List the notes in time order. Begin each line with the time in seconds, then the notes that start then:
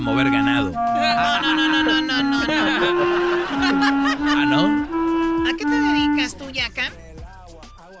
0.00 C#4
0.71 A#3
1.40 D#4
2.08 C#4
2.42 D#4
2.76 F4
3.48 C#4
4.16 D4
4.88 E4
5.58 D4